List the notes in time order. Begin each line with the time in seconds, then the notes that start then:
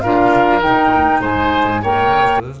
0.00 D4 F4 A#4 F5
0.61 D#4 G5
1.21 G#3 C5 G#5
1.82 A#3 A#4 C#5 G5